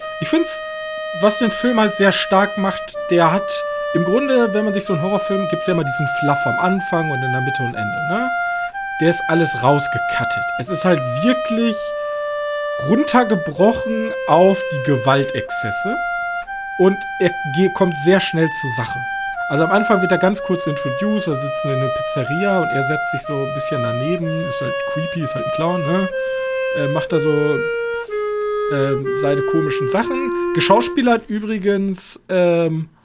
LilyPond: \new Staff \with { instrumentName = "clarinet" } { \time 4/4 \tempo 4 = 62 dis''2. d''4~ | d''4 dis''4 f''4 g''4 | f''4 g''4 f''4 dis''4 | d''2 c''2 |
f''4 g''2 a''8 g''8 | f''4 cis''4 dis''4 f''4 | dis''4 cis''4 dis''8 cis''8 c''4 | ais'4 gis'4 g'4 f'4 | }